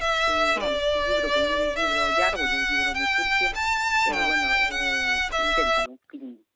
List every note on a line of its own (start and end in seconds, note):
0.00 0.59 E5
0.60 1.75 D5
1.75 2.34 E5
2.35 2.94 F#5
2.94 3.53 G5
3.55 4.12 A5
4.12 4.70 G5
4.70 5.29 F#5
5.32 5.86 E5